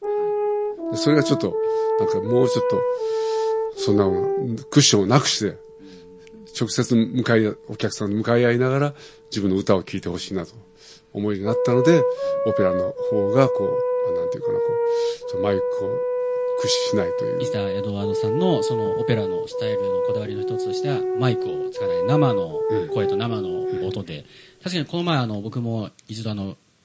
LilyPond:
\new Staff \with { instrumentName = "horn" } { \time 4/4 \tempo 4 = 80 gis'4 e'4 a'4 b'4 | a'4 g'4 a'2~ | a'1~ | a'2.~ a'16 b'8.~ |
b'16 cis''4 b'2 ais'8.~ | ais'16 b'2.~ b'8. | a'2 b'4 fis'4~ | fis'4 b'4 a'8 g'8 fis'4 | }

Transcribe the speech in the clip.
はい、でそれがちょっとなんかもうちょっとそんなクッションをなくして、直接向かいお客さんと向かい合いながら自分の歌を聴いてほしいなと思いになったのでオペラの方がこう、まあ、なんていうかなこうそのマイクを駆使しないという。ミスター・エドワードさんのそのオペラのスタイルのこだわりの一つとしてはマイクを使わない生の声と生の音で、うん、確かにこの前あの僕も一度あの